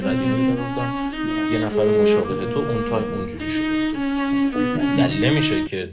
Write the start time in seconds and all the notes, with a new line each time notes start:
0.01 C4
0.57 C#4
1.12 D#4
1.71 G#3
2.23 A#3
3.40 D#4
3.94 C#4
4.52 B3
4.79 C#4
5.10 D#4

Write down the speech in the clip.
قدیمی رو در یه نفر مشابه تو اون time اونجوری شده بوده. خب دلیل نمیشه که